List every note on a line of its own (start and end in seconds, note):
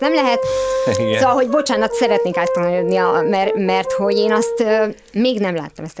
0.00 1.46 C5
1.46 1.68 C#5
1.69 1.89 C5
1.89 2.31 A#4
2.31 2.74 C5
2.74 3.38 A#4
3.41 3.62 A4
3.63 3.83 A#4
3.83 4.03 C5
4.03 4.67 A#4
4.67 4.88 A4